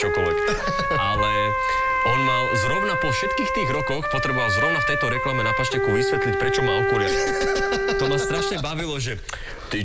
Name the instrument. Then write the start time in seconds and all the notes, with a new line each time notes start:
trumpet
0.00 G#4
0.61 C#5
1.17 C5
4.01 D5
5.14 C5
5.71 G4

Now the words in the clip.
čokoľvek. Ale on mal zrovna po všetkých tých rokoch, potreboval zrovna v tejto reklame na pašteku vysvetliť, prečo má okuliare. To ma strašne bavilo, že ty